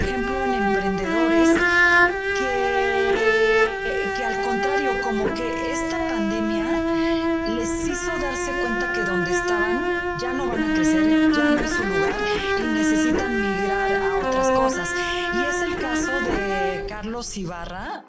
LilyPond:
\new Staff \with { instrumentName = "cello" } { \time 4/4 \tempo 4 = 114 g'2 e'4 f'4 | g'2 a'4 g'4~ | g'2 e'2~ | e'2. f'4~ |
f'1 | dis'4. d'8 dis'16 f'16 g'8 gis'8 g'8 | dis'4 g'2 c'4 | f'2 dis'8 f'8 g'4 | }